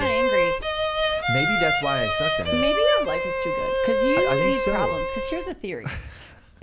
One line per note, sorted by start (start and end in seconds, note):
0.00 0.60 C5
0.62 1.22 D#5
1.22 1.82 F5
1.82 2.43 D#5
2.45 3.04 D5
3.04 5.49 C5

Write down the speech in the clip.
not angry Maybe that's why I sucked at it. maybe your life is too good because you I- I need so. problems because here's a theory